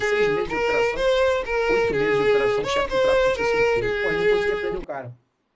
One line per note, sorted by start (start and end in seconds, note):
0.00 0.46 G#4
0.49 0.96 A#4
0.96 1.44 C5
1.45 1.92 A#4
1.92 2.63 G#4
2.63 2.87 C#5
2.89 3.36 C5
3.36 3.81 A#4
3.81 4.77 G#4